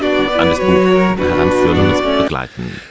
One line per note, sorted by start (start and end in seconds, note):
0.00 0.60 B3
0.00 0.29 D4
0.00 0.29 F#4
0.00 0.58 D5
0.31 0.56 E4
0.31 0.88 B4
0.56 1.18 F#3
0.56 1.13 F#4
0.56 1.15 C#5
0.90 1.17 A#4
1.17 1.73 B2
1.17 2.03 D4
1.17 2.28 F#4
1.17 1.74 B4
1.73 2.02 B3
1.73 2.28 D5
2.02 2.28 A3
2.02 2.28 C#4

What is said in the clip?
an das Buch heranführen mhm. und es begleiten.